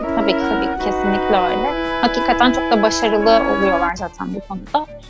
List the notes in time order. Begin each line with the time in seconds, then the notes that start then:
0.00 C#4 E4 A#4 E5
0.39 F#5
0.76 D#4 F#4 B4
1.66 E4 G#5
1.72 E4
3.17 C#4 C#5